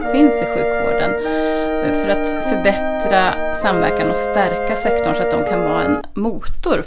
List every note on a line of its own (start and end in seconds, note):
0.00 1.19 A#3
0.00 2.43 A#4
0.00 1.23 D5
0.00 1.20 F5
1.19 1.79 D#4
1.19 4.83 D#5
1.19 3.63 G5
1.81 2.41 D4
2.43 3.00 C4
2.43 3.60 D#4
3.00 3.60 A#3
3.60 4.82 G#3
3.60 4.80 C5
3.60 6.01 F5
4.82 6.01 A#3
4.82 5.43 A#4
4.82 6.01 D5
5.45 6.01 G#4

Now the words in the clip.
finns i sjukvården eh, för att förbättra samverkan och stärka sektorn så att de kan vara en motor